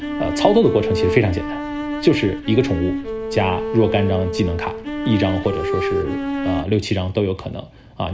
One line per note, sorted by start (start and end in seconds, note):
0.00 0.61 D4
0.61 1.21 A3
1.21 2.42 D4
2.43 3.04 C#4
3.04 4.85 A3
4.85 5.45 D4
5.45 6.05 G4
6.05 6.64 C#4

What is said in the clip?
呃，操作的过程其实非常简单，就是一个宠物加若干张技能卡，一张或者说是呃六七张都有可能啊。